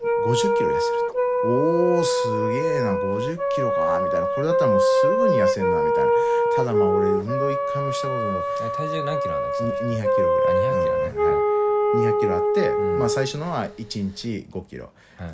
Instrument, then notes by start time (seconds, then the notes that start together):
saxophone
0.00 A#4
1.13 B4
3.35 C#5
4.46 C5
5.56 A#4
6.66 G#4
7.25 C#5
10.02 C5
11.12 G#4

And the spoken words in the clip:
50キロ痩せる おーすげえな50キロかみたいな。これだったらもうすぐに痩せんなみたいな。ただまあ俺運動一回もしたことのえ体重何キロなんだっけその人？200キロぐらい。あ200キロね。うんはい。はい。200キロあって、ん。まあ最初のは1日5キロ、はい。